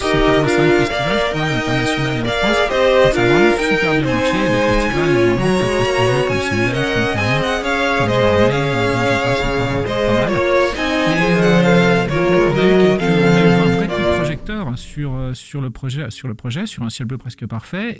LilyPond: <<
  \new Staff \with { instrumentName = "violin" } { \time 4/4 \tempo 4 = 134 dis''4 f''2 g''4~ | g''4 f''4 dis''4 f''4 | g''4 gis''2. | ais''2 gis''4 fis''4 |
gis''8 fis''8 f''4 dis''4 f''4~ | f''2 dis''4 cis''4 | gis''4. fis''8 f''4 cis''4 | dis''4 f''2 d''4 | }
  \new Staff \with { instrumentName = "violin" } { \time 4/4 ais'2 d''4 dis''4~ | dis''4 d''4 c''4 ais'4~ | ais'4 c''2 cis''4~ | cis''2. dis''4~ |
dis''4 cis''4 c''4 cis''4~ | cis''2 c''4 cis''4 | dis''4 c''2 ais'4~ | ais'4 a'2 f'4 | }
  \new Staff \with { instrumentName = "viola" } { \time 4/4 g'4 f'4 ais'2~ | ais'4. gis'8 g'4 f'4 | dis'2. f'4 | fis'2~ fis'8 f'8 ais'4 |
gis'1~ | gis'2. f'4 | dis'4 gis'4 a'4 f'4 | fis'4 c'2 ais4 | }
  \new Staff \with { instrumentName = "cello" } { \time 4/4 dis'4 d'4 ais4 dis'4~ | dis'4 ais4 c'4 d'4 | dis'4 c'4 gis4 cis'4 | fis8 gis8 ais8 b8 cis'2 |
c'4 cis'4 gis4 cis'4~ | cis'4 cis4 gis4 ais4 | c'4 f2 ais8 gis8 | fis4 f2 ais,4 | }
>>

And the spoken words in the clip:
85 festivals je crois à l'international et en France. Donc ça a vraiment super bien marché, des festivals vraiment très prestigieux comme Sundance, comme Clermont, comme Gérardmer, euh, bon j'en passe encore euh, pas mal. Et euh, donc on, on a eu quelques, on a eu un vrai coup de projecteur sur euh, sur le projet, sur le projet, sur un ciel bleu presque parfait.